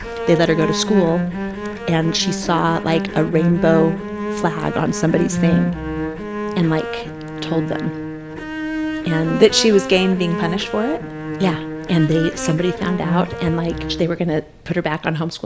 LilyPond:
\new Staff \with { instrumentName = "cello" } { \time 4/4 \tempo 4 = 136 ais4 gis4 g8 f8 g8 gis8 | ais8 gis8 g8 dis8 gis8 g8 gis8 f8 | g4 gis4. ais8 gis8 g8 | f4 dis4 gis4 ais4 |
dis2. dis'4~ | dis'8 d'8 c'8 b8 c'8 ais8 gis4 | ais4 dis2 dis'8 d'8 | c'8 ais8 gis8 f8 ais4 dis4 | }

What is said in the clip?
they let her go to school. And she saw like a rainbow flag on somebody's thing and like told them. And That she was gay and being punished for it? yeah. And they somebody found out and like they were gonna put her back on homeschool